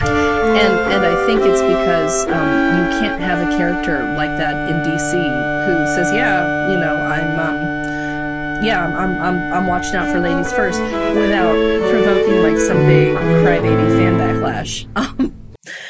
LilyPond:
<<
  \new Staff \with { instrumentName = "clarinet" } { \time 4/4 \tempo 4 = 132 f''2. e''4~ | e''4 g''2 fis''4~ | fis''1~ | fis''1~ |
fis''1~ | fis''1 | e''8 d''8 cis''4 d''4 cis''8 b'8~ | b'2 a'2 | }
  \new Staff \with { instrumentName = "viola" } { \time 4/4 d''4 c''4 d''4 c''4~ | c''4 a'2.~ | a'1~ | a'1~ |
a'1~ | a'2. b'4~ | b'4 a'2.~ | a'4 gis'4 e'2 | }
  \new Staff \with { instrumentName = "viola" } { \time 4/4 a'2 g'2~ | g'4 e'2 d'4~ | d'1~ | d'1~ |
d'1~ | d'1 | e'2 fis'4 e'4 | fis'4 e'8 d'8 c'2 | }
  \new Staff \with { instrumentName = "double bass" } { \time 4/4 d'4 a4 b4 c'4~ | c'4 cis'2 d'4~ | d'4 d2.~ | d1~ |
d1~ | d2 d'8 cis'8 b8 a8 | gis4 a4 fis8 gis8 a4 | d4 e4 a,2 | }
>>